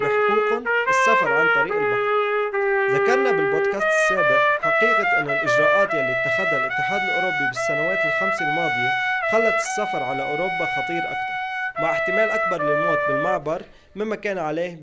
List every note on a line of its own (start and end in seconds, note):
0.00 0.62 G#4
0.65 0.86 A#4
0.86 1.25 C5
1.25 1.67 A#4
1.69 2.52 G#4
2.52 3.78 G4
3.78 4.16 D#5
4.16 4.58 D5
4.62 5.02 E5
5.02 5.23 F5
5.28 5.45 E5
5.45 5.87 D5
5.88 6.69 E5
6.69 7.53 F#5
7.55 8.37 E5
8.37 9.21 F#5
9.22 9.64 E5
9.64 11.74 F#5
11.75 12.58 E5
12.58 13.42 D5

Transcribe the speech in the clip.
بحقوقهم السفر عن طريق البحر. ذكرنا بالبودكاست السابق حقيقة أن الإجراءات يلي اتخذها الاتحاد الأوروبي بالسنوات الخمس الماضية خلت السفر على أوروبا خطير أكثر مع احتمال أكبر للموت بالمعبر مما كان عليه